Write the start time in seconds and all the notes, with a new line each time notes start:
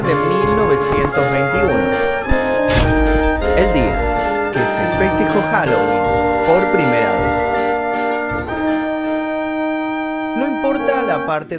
0.00 C#3 F4 G#4 C#5
1.10 C#4 G#4 C#5 F5
1.67 C4 A#4 G5
1.96 A#3
2.23 C4 D#4 C5 G#5
2.56 D4
2.80 D#4 A#4 G5
3.40 G#3 C5 F5
3.96 A#3 D4 A#4
4.24 G#3
4.51 G3 D#4 G5
4.81 F3
5.07 D#3
5.63 A#3 D4 F5
8.47 D#4 G5
10.77 A#3 C#4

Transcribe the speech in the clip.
de 1921... ...el día que se festejó Halloween por primera vez... No importa la parte